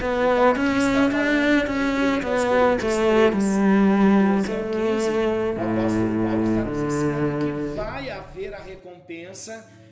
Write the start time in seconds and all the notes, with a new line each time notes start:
0.00 B3
0.55 C#4
1.11 D4
1.66 C#4
2.22 B3
2.81 A3
3.32 G3
4.46 A3
5.57 A2
6.65 D3